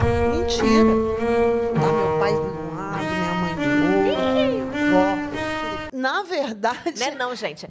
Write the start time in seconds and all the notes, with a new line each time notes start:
0.00 A#3
0.61 A3
1.19 A#3
1.76 D#3
2.98 D#4
3.57 D4
4.14 C4
4.73 D4
5.33 D#4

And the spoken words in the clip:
Mentira. Tá meu pai de um lado, minha mãe do outro, minha avó. Suruba. Na verdade, Não é não, gente.